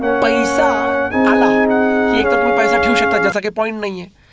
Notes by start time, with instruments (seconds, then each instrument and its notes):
0.00 tuba A#3, trombone C#4, horn C#5, trumpet F#5
1.10 tuba C4, trombone D#4, horn G#4, trumpet G#5
1.69 trumpet F#5
2.19 tuba C#4, trombone C#4, trumpet F5